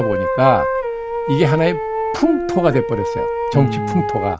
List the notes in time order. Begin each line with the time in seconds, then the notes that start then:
0.00 C5
0.82 A#4
1.63 A4
2.18 F4
2.72 A#4
3.54 G#4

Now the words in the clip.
보니까 이게 하나의 풍토가 돼 버렸어요. 정치 음, 풍토가.